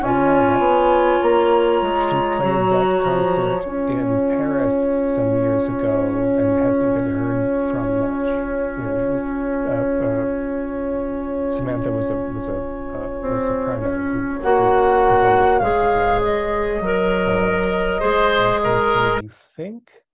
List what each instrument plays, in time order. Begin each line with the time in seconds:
0.00 bassoon C#4, clarinet F4, oboe C#5, flute G#5
0.58 bassoon B3
1.22 bassoon A#3, flute A#5
1.81 bassoon G#3
2.41 bassoon F#3, clarinet F#4
3.03 bassoon F3
3.61 bassoon C#4, clarinet F4, flute G#5
13.21 bassoon C4
13.79 bassoon C#4
14.41 bassoon A#3, clarinet F#4, flute F#5
15.59 bassoon G#3, clarinet G#4, flute F5
16.24 flute D#5
16.80 bassoon F#3, clarinet A#4
17.99 bassoon G#3, clarinet G#4, oboe C5
18.63 oboe A#4